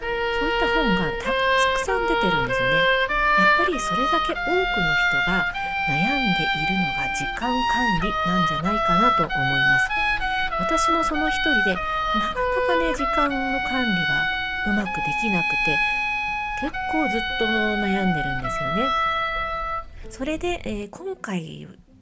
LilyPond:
\new Staff \with { instrumentName = "oboe" } { \time 4/4 \tempo 4 = 97 ais'2 c''4 ais'4 | c''4 d''4 dis''4 f''4~ | f''4 g''2. | ais''4 dis''4 e''4 fis''4 |
gis''8 fis''8 e''4 fis''4 dis''4 | b'4 e''8 fis''2~ fis''8 | gis''2. fis''4~ | fis''4.~ fis''16 e''2~ e''16 | }